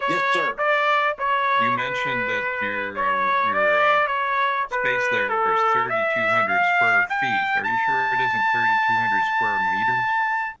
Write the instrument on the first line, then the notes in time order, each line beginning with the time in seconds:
trumpet
0.00 C#5
0.57 D5
1.18 C#5
1.76 B4
2.95 C#5
3.53 D5
4.07 C#5
4.71 B4
5.29 A4
5.89 E5
6.47 F5
7.09 G5
7.63 A5